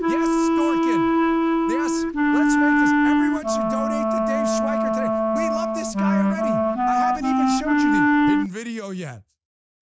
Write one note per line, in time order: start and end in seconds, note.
0.00 2.11 E4
2.13 3.40 D4
3.42 5.93 A3
5.93 6.35 G3
6.36 6.75 A3
6.75 7.17 B3
7.19 7.62 C4
7.63 8.46 D4